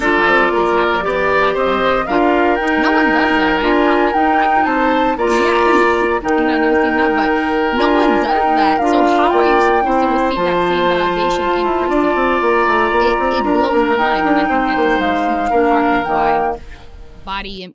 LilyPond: <<
  \new Staff \with { instrumentName = "flute" } { \time 4/4 \tempo 4 = 116 d''2. dis''4 | f''4 g''2 gis''4 | g''4 a''4 ais''2 | g''2. gis''4 |
g''4 f''4 g''2 | a''1 | ais''2. g''4~ | g''4 f''2 g''4 | }
  \new Staff \with { instrumentName = "oboe" } { \time 4/4 a'4 ais'4 d''4 c''4 | ais'1~ | ais'4 c''4 d''2 | ais'1~ |
ais'2 d''4 c''4~ | c''2. d''4~ | d''2 ais'2 | c''2 ais'2 | }
  \new Staff \with { instrumentName = "clarinet" } { \time 4/4 f'2 g'2 | f'4 dis'2 f'4 | dis'2 f'2 | dis'2. f'4 |
dis'4 f'2 e'4 | f'1~ | f'2~ f'8 d'8 dis'4~ | dis'2 d'4 ais4 | }
  \new Staff \with { instrumentName = "bassoon" } { \time 4/4 d'8 c'8 ais4 b4 c'4 | d'4 dis'2 d'4 | dis'4 c'4 ais2 | dis2. d'4 |
dis'4 d'4 ais4 c'4 | f2 f'8 e'8 d'8 c'8 | ais8 a8 ais8 c'8 d'8 ais8 dis'8 d'8 | c'8 ais8 gis4 ais4 dis4 | }
>>